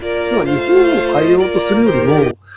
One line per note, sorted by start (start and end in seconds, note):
0.00 0.47 A#3
0.00 1.86 F4
0.00 0.45 A#4
0.00 0.45 D5
0.45 1.39 A3
0.45 1.38 C5
0.45 1.14 F5
1.14 1.37 D#5
1.39 1.85 A#3
1.39 2.31 A#4
1.39 1.84 D5
1.84 2.31 D#3
1.84 2.31 G4
1.84 2.07 C5
2.09 2.21 D5
2.21 2.31 D#5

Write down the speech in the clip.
要は日本を変えようとするよりも、